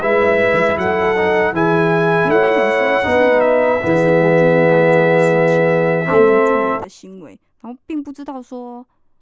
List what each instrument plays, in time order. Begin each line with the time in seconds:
0.00 tuba G#3, trombone E4, horn B4, trumpet E5
0.77 tuba F#3, horn A4, trumpet F#5
1.16 trombone D#4
1.52 tuba E3, trombone E4, horn G#4, trumpet G#5
2.27 tuba A3, horn C#5, trumpet F#5
3.03 tuba B3, trombone D#4, horn B4
3.40 trumpet E5
3.80 tuba E3, trombone B3, horn G#4
6.04 tuba A3, trombone C4, horn A4